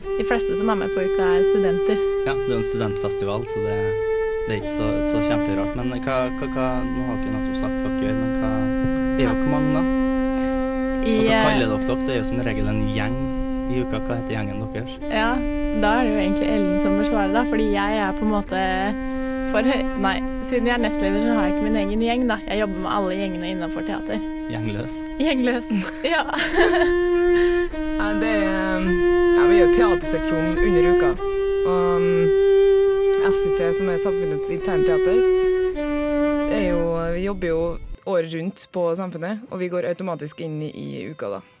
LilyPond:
\new Staff \with { instrumentName = "viola" } { \time 4/4 \tempo 4 = 52 g'2. a'4 | d'4 c'2.~ | c'1~ | c'4 d'2. |
c'2 d'4 dis'4~ | dis'2. f'4 | dis'4 f'4 dis'8 f'8 g'4~ | g'2 fis'4 d'4 | }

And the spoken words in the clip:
De fleste som er med på uka, er studenter. Ja, det er jo en studentfestival, så det, det er ikke så, så kjemperart. Men hva, hva, hva Nå har dere nettopp sagt hva dere gjør, men hva er dere mange, da? I, Og hva kaller dere dere? Det er jo som regel en gjeng i uka. Hva heter gjengen deres? Ja, da er det jo egentlig Ellen som bør svare, da. Fordi jeg er på en måte for høy... Nei, siden jeg er nestleder, så har jeg ikke min egen gjeng, da. Jeg jobber med alle gjengene innenfor teater. Gjengløs? Gjengløs. ja. Ja, det er, ja, vi er jo teaterseksjonen under uka. Og um, SIT, som er samfunnets interne teater, er jo, vi jobber jo året rundt på Samfunnet, og vi går automatisk inn i, i uka da.